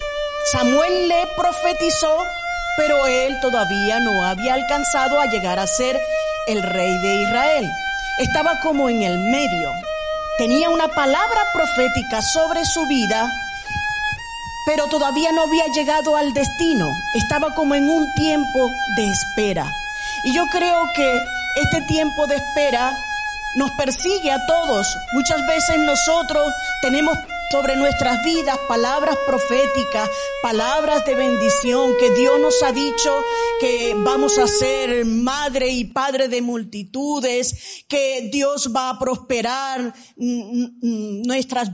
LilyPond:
\new Staff \with { instrumentName = "violin" } { \time 4/4 \tempo 4 = 55 d''4 dis''4 f''4 g''4 | f''4 dis''4 f''4 g''4 | f''4 dis''4 f''4 g''4~ | g''8 gis''8 ais''2 gis''4 |
g''2 gis''4 f''8 fis''8 | gis''2 fis''4 f''4 | fis''4 f''4 cis''2 | dis''8 cis''8 b'4 ais'4 gis'4 | }